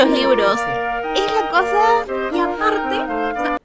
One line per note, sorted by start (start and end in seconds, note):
0.00 1.03 A#3
0.00 0.51 F4
0.00 1.02 D5
0.00 0.51 A#5
0.51 1.79 A#4
0.51 1.02 F5
1.02 1.53 D#4
1.02 1.53 D#5
1.02 1.54 G5
1.53 2.04 A#3
1.53 2.05 D5
1.53 2.05 F5
1.80 2.05 G#4
2.05 2.29 C4
2.05 2.31 G4
2.05 2.32 C5
2.05 2.31 D#5
2.29 2.55 D4
2.29 2.57 F4
2.29 3.08 A#4
2.29 2.57 F5
2.56 2.82 D#4
2.56 3.34 D#4
2.56 3.06 G5
2.82 3.07 C4
3.06 3.33 A3
3.06 3.33 C5
3.06 3.57 F5
3.34 3.57 B3
3.34 3.57 D4
3.34 3.57 D5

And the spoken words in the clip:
los libros Sí. es la cosa Y aparte, o sea,